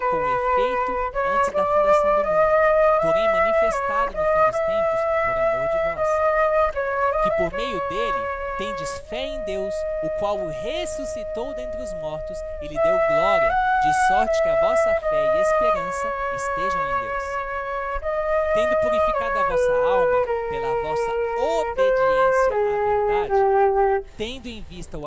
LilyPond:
\new Staff \with { instrumentName = "flute" } { \time 4/4 \tempo 4 = 80 b'4. cis''8 d''4 dis''4 | e''4 cis''8 dis''8 e''2 | dis''4 cis''8 dis''16 e''16 cis''2 | dis''1~ |
dis''4 e''4 fis''4 e''4 | dis''4 cis''2. | dis''4. cis''8 b'4 ais'4~ | ais'4 c''4 gis'4 g'4 | }